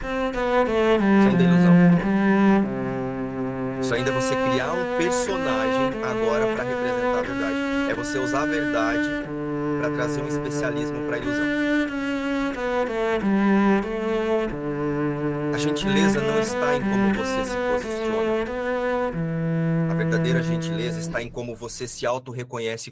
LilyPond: \new Staff \with { instrumentName = "cello" } { \time 4/4 \tempo 4 = 91 c'8 b8 a8 g8 f4 g4 | c2 c'4 b4 | c'4 a4 b4 cis'4 | d'2 d2~ |
d4 d'4 cis'4 b8 a8 | g4 a4 d2 | g8 a8 b8 g8 c'8 b8 a4 | b4 e2. | }